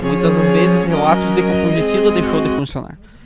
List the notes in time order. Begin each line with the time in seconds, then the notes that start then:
0.00 F3 C#4 G#4 C#5
0.86 F#3 A#4 D#5
1.75 G#3 C4 G#4
2.21 F#4